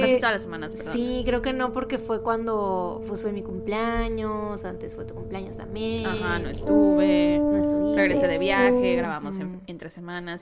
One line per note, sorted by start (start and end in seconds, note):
0.00 6.66 A3
6.66 8.09 D4
8.11 8.56 C#4
8.56 9.03 B3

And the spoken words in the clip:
Casi todas las semanas, perdón. Sí, creo que no, porque fue cuando fue, fue mi cumpleaños, antes fue tu cumpleaños también. Ajá, no y estuve. No estuviste. Regresé de sí. viaje, grabamos en- entre semanas.